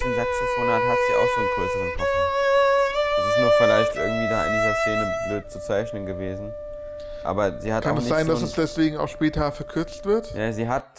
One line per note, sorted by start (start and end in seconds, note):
0.00 1.96 B4
1.99 2.92 C#5
2.92 3.91 D5
3.95 5.42 E5
5.42 10.80 D5